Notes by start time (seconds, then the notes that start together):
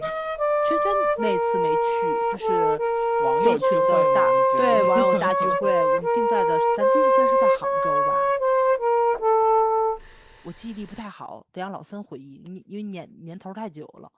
0.00 D#5
0.37 D5
1.16 A#4
2.39 A4
2.77 A#4
3.60 C5
5.20 C#5
5.60 C5
6.01 A#4
6.78 C5
7.60 C#5
8.38 C5
8.77 A#4
9.19 A4